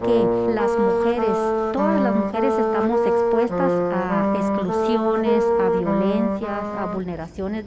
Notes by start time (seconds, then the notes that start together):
0.00 A#2
0.57 A#3
1.16 A3
1.76 G3
2.32 A3
2.89 A#3
3.48 F3
4.07 G3
4.66 A3
5.23 A#3
5.84 G3
6.40 G#3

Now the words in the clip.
que las mujeres, todas las mujeres estamos expuestas a exclusiones, a violencias, a vulneraciones